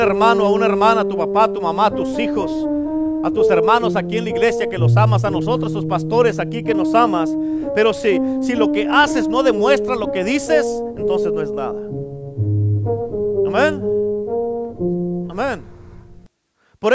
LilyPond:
\new Staff \with { instrumentName = "tuba" } { \time 4/4 \tempo 4 = 126 g1 | c'8 d'8 dis'8 d'8 dis'4 a4 | f4 ais4 ais,4 dis4~ | dis2 dis'2 |
cis'4 c'4 d'4 dis'4 | gis4 cis'4 ais4 gis4~ | gis4 cis4 gis,4 ais8 gis8 | g4 gis4 ais4 f4 | }